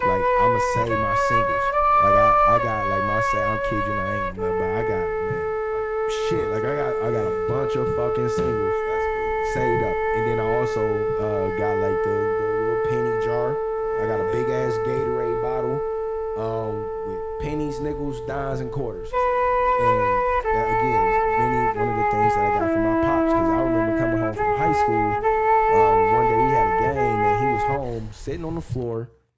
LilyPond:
\new Staff \with { instrumentName = "flute" } { \time 4/4 \tempo 4 = 69 b'4 cis''4 d''4 cis''4~ | cis''4 a'2.~ | a'1~ | a'1~ |
a'1~ | a'2 b'4. a'8~ | a'4 gis'4 e'2 | gis'4 a'2 gis'4 | }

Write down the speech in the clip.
Like I'm gonna save my singles. Like I, I got like my say I'm kidding you, not, I ain't gonna lie, but I got man like shit. Like I got I got a bunch of fucking singles That's cool. saved up. And then I also uh, got like the the little penny jar. I got a big ass Gatorade bottle um, with pennies, nickels, dimes, and quarters. That's how you gotta do it. And that again, many one of the things that I got from my pops because I remember coming home from high school. Um, one day we had a game and he was home sitting on the floor